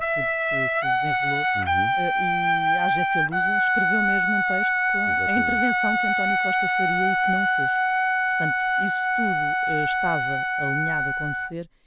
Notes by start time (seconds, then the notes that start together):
0.00 E5
0.82 F#5
1.65 G5
3.31 F#5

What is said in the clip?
que tudo se, se desenrolou. Uhum. Uh, e a agência Lusa escreveu mesmo um texto com Exatamente. a intervenção que António Costa faria e que não fez. Portanto, isso tudo estava alinhado a acontecer